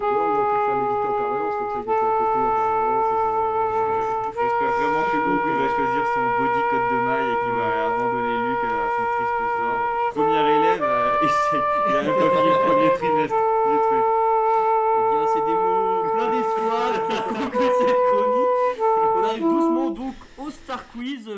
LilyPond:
\new Staff \with { instrumentName = "saxophone" } { \time 4/4 \tempo 4 = 96 gis'2. a'4~ | a'2. ais'4~ | ais'1~ | ais'1~ |
ais'16 a'4 d''2 c''8.~ | c''8. ais'8 a'2~ a'8.~ | a'1 | b'2 a'4 e'4 | }